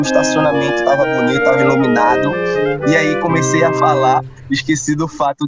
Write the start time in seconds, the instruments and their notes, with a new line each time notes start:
0.00 tuba C4, horn D#4, clarinet C5, trumpet G#5
0.48 tuba A#3, horn F4, clarinet D5
0.88 trumpet G5
0.96 tuba D#4, horn D#4, clarinet A#4
1.33 tuba A#3, horn D4, trumpet F5
1.79 tuba G#3, horn D#4, trumpet D#5
2.04 tuba G3, clarinet C5
2.30 tuba F3, horn G#4, trumpet D5
2.54 tuba D3, trumpet D#5
2.65 trumpet F5
2.78 tuba G3, horn G4, clarinet B4, trumpet D5
3.03 horn F4
3.24 tuba C3, horn D#4, clarinet G4, trumpet C5